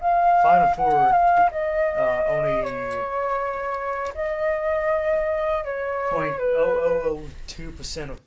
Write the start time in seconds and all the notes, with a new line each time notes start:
0.00 F5
0.77 F#5
1.12 F5
1.51 D#5
2.63 C#5
4.14 D#5
5.64 C#5
6.38 B4